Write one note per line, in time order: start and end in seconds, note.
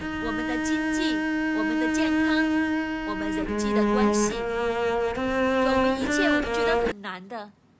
0.00 3.43 D#4
3.47 4.31 G#3
4.31 5.15 A#3
5.15 6.01 C4
6.06 6.43 D4
6.43 6.86 A#3